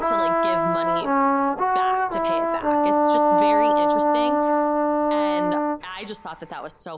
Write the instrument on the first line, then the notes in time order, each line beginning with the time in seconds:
trombone
0.00 E4
1.04 C#4
1.59 F#4
2.10 E4
2.61 D4